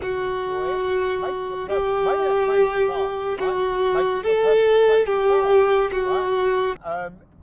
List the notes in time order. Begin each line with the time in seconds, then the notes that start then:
0.02 F#4
1.69 G4
3.39 F#4
4.23 A4
5.06 G4
5.92 F#4